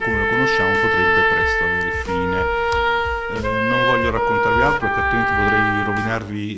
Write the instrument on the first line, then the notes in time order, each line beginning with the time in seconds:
oboe
0.00 A4
2.06 A#4
3.42 C5
4.15 A#4
4.80 G4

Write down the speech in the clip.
come lo conosciamo potrebbe presto avere fine. Eh, non voglio raccontarvi altro perché altrimenti potrei rovinarvi